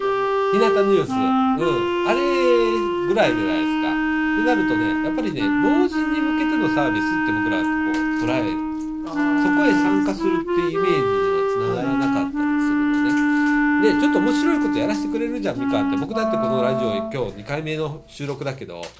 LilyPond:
\new Staff \with { instrumentName = "clarinet" } { \time 4/4 \tempo 4 = 112 g'2 c'4 f'4~ | f'2 dis'2~ | dis'2 d'4 dis'4~ | dis'1~ |
dis'4 d'2 e'8 f'8 | g'2 cis'4 d'4~ | d'1~ | d'4 cis'4 a2 | }